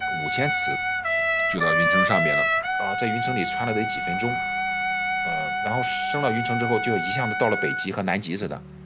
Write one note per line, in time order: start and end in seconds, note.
0.00 1.04 F#5
1.04 1.56 E5
1.59 2.09 D5
2.09 2.61 E5
2.63 7.89 F#5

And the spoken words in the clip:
五千尺就到云层上面了啊，在云层里穿了得几分钟，呃，然后升了云层之后，就一下子到了北极和南极似的。